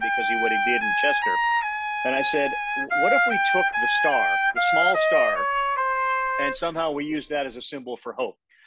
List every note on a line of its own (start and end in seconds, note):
0.00 0.81 G5
0.81 1.22 G#5
1.22 1.62 A#5
1.62 2.86 G#5
2.89 3.30 F5
3.30 3.71 G5
3.72 4.11 G#5
4.11 4.52 G5
4.55 4.94 F5
4.94 5.35 D#5
5.35 5.76 C#5
5.76 6.59 C5